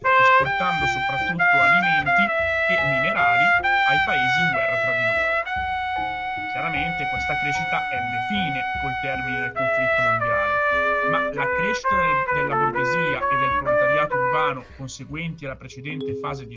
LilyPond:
\new Staff \with { instrumentName = "trumpet" } { \time 4/4 \tempo 4 = 132 c''4 g''2 f''4 | g''8 f''8 e''2 f''4 | g''4 fis''4 e''2 | fis''1~ |
fis''1~ | fis''4 e''4. d''4.~ | d''4 b'4 c''4 b'8 a'8 | b'4 cis''4 d''4 b'4 | }